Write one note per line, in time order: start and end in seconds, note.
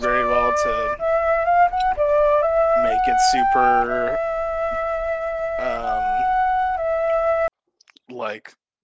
0.01 0.98 D5
0.98 1.44 E5
1.44 1.68 F5
1.70 1.94 F#5
1.96 2.42 D5
2.42 2.90 E5
2.90 3.36 F#5
3.36 3.84 G5
3.87 5.80 E5
5.80 6.77 F#5
6.77 7.48 E5